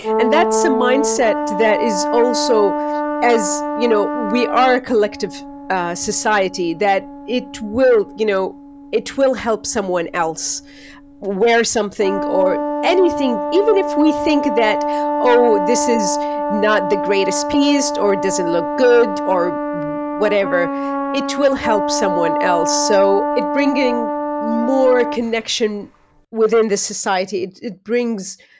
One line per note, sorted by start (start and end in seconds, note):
0.00 1.20 A3
1.23 4.80 D4
4.80 11.99 C#4
11.99 20.39 D4
20.42 21.61 C#4
21.61 25.21 D4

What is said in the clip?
and that's a mindset that is also as you know we are a collective uh, society that it will you know it will help someone else wear something or anything even if we think that oh this is not the greatest piece or doesn't look good or whatever it will help someone else. So it bringing more connection within the society it, it brings